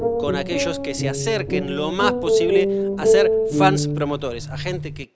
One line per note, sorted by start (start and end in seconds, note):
0.00 0.25 A#3
0.27 0.51 F#3
0.51 0.98 C#4
0.98 1.48 C#3
1.50 1.99 F#3
1.99 2.24 B3
2.25 2.48 A3
2.48 2.99 G3
3.02 3.50 A3
3.50 4.01 D3